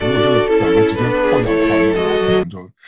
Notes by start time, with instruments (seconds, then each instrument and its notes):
0.00 cello D4, viola F#4, violin A4 D5
0.47 cello C#4, viola E4, violin A4
0.94 viola D4, violin B4
1.01 cello B3
1.21 violin G#4
1.44 cello A3, viola E4, violin A4 C#5
1.95 cello G#3, viola F#4, violin D#5
2.20 cello F#3